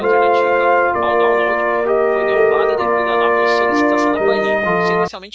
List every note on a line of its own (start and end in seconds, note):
0.00 0.92 A3
0.00 1.85 F4
0.00 0.93 C5
0.00 0.94 F5
0.94 2.33 A#3
0.94 4.63 A#4
0.94 1.86 D5
1.85 2.77 G4
1.85 2.78 D#5
2.33 2.79 A3
2.77 3.69 A#3
2.77 4.15 F4
2.77 4.15 D5
3.69 4.15 D4
4.15 4.64 G3
4.15 4.62 D#4
4.15 5.07 D#5
4.64 5.08 F3
4.64 5.08 F4
4.64 5.08 A4